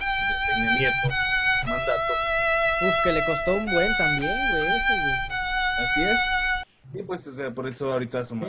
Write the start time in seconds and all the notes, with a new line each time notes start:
0.00 G5
1.10 F#5
1.66 E5
3.66 F#5
4.21 G5
5.29 F#5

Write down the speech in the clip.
de Peña Nieto, su mandato. Uf, que le costó un buen también, güey, ese, güey. Así es. Y pues, o sea, por eso ahorita somos.